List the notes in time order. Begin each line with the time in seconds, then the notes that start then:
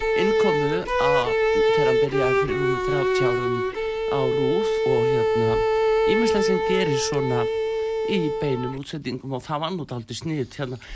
0.00 A4
0.86 B4
1.24 A4
2.11 G4
2.48 F#4
3.74 A4